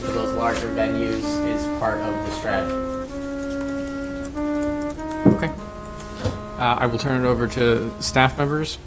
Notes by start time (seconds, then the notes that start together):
0.00 C4
0.62 C#4
1.20 D4
1.86 D#4
2.47 C4
3.07 C#4
4.33 D4
4.96 D#4
5.56 G#3